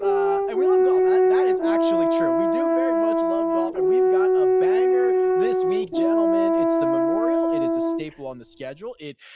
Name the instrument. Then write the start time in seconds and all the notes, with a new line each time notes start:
horn
0.00 G4
0.53 F#4
1.59 E4
3.74 F#4
5.92 E4